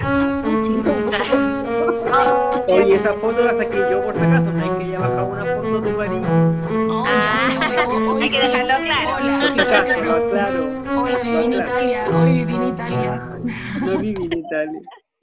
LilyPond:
\new Staff \with { instrumentName = "double bass" } { \time 4/4 \tempo 4 = 144 cis'4 a4 gis4 cis'4 | ais4 b4. ais8 gis4 | ais4 b4 e4 fis4 | b,4 b8 a8 gis8 fis8 e4 |
a4 b8 c'4 b8 a4 | b4 e'8 dis'8 cis'4 b4 | ais4 c'4 cis'8 b8 ais4 | b4 e4 fis4 b,4 | }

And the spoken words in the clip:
¿Ah? No en Chile. Por supuesto. Oh, Oye, esa foto la saqué yo por si acaso, no es que haya bajado una foto de París. Oh, ya sé. Hoy, Ah, ho- hoy Hay que sí. dejarlo claro. Hola, Por sí, si claro, acaso, lo claro. aclaro. Hola, viví en aclaro. Italia. Hoy viví en Italia. No viví en Italia.